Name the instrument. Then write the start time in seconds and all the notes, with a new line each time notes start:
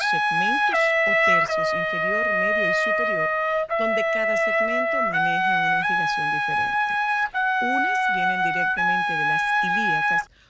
trumpet
0.00 G#5
0.72 E5
1.48 D#5
3.69 E5
5.13 F#5
5.82 G#5
7.33 F#5
8.76 G#5